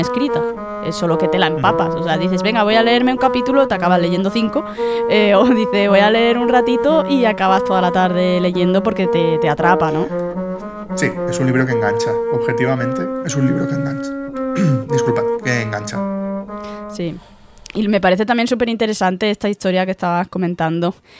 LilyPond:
\new Staff \with { instrumentName = "bassoon" } { \time 4/4 \tempo 4 = 113 b8 ais8 gis4 dis4 e4 | fis4 b,4 b4 fis4 | gis4 ais4 b4 fis8 gis8 | ais4 fis4 b4 gis4 |
fis4 ais4 dis4 f8 fis8 | gis8 fis8 f4 ais2 | c'4 cis'2 c'4 | ais4 gis4 g4 gis4 | }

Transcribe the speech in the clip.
escrita. Es solo que te la empapas. O sea, dices, venga, voy a leerme un capítulo, te acabas leyendo cinco. Eh, o dices, voy a leer un ratito y acabas toda la tarde leyendo porque te, te atrapa, ¿no? Sí, es un libro que engancha. Objetivamente, es un libro que engancha. Disculpad, que engancha. Sí. Y me parece también súper interesante esta historia que estabas comentando